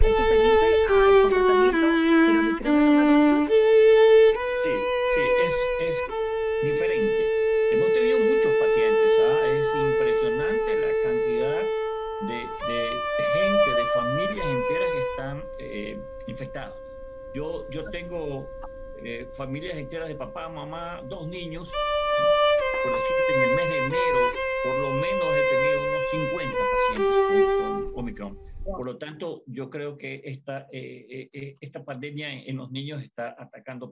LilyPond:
\new Staff \with { instrumentName = "violin" } { \time 4/4 \tempo 4 = 69 a'4 g'8 fis'8 e'4 d'4 | a'4 b'2 a'4~ | a'1~ | a'2~ a'8 d''4.~ |
d''8 b'4 c''2~ c''8~ | c''1~ | c''4 d''4 c''4. b'8 | c''2~ c''8 b'8 g'4 | }